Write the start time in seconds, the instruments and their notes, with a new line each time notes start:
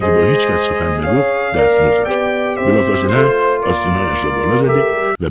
0.00 tuba G#3, trombone G#4, horn C5, trumpet D#5
1.02 tuba C#4, horn C#5, trumpet F5
1.53 tuba A#3, trombone A#4, horn D5
2.05 tuba B3, trombone G4, trumpet G5
2.56 tuba C4, horn C5, trumpet E5
3.08 trombone F4, trumpet C5
3.14 tuba A3
3.60 tuba A#3, horn A#4, trumpet D5
4.66 tuba A3, trombone G4, trumpet E5
4.91 tuba G3